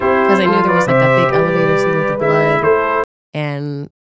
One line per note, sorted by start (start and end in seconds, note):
0.00 0.44 C4
0.00 0.42 E4
0.00 0.43 G4
0.00 0.66 C5
0.43 0.86 F3
0.43 0.87 F4
0.43 0.66 A4
0.66 0.86 B4
0.66 0.87 D5
0.86 1.30 C3
0.86 2.19 G4
0.86 1.29 C5
0.86 1.31 E5
1.29 2.18 G3
1.29 2.60 B4
1.29 2.19 D5
2.18 2.62 G#3
2.18 3.04 E4
2.18 2.63 E5
2.62 3.04 A3
2.62 3.04 A4
2.62 3.04 C5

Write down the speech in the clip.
Because I knew there was like that big elevator scene with the blood, and